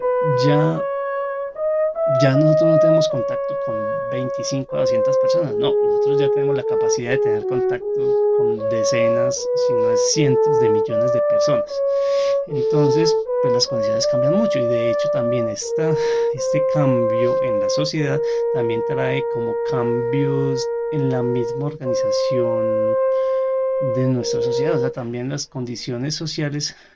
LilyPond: \new Staff \with { instrumentName = "horn" } { \time 4/4 \tempo 4 = 77 b'4 cis''4 dis''8 e''8 dis''4 | cis''2 c''4 gis'4~ | gis'8 a'8 gis'8 fis'8 gis'4 cis''4 | b'4 a'4 d''4 cis''4 |
a'4 b'8 cis''8 d''2 | ais'4 c''2 ais'4~ | ais'1 | c''2. ais'4 | }